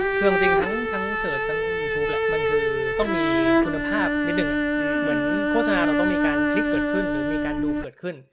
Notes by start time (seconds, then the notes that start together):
0.00 G4
0.63 A4
3.04 E4
3.63 D4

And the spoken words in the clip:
คือจริงๆทั้งทั้ง Search ทั้ง YouTube แหละมันคือ ต้องมีคุณภาพนิดนึงอะอืมเหมือนโฆษณาเราต้องมีการคลิกเกิดขึ้น หรือมีการดูเกิดขึ้น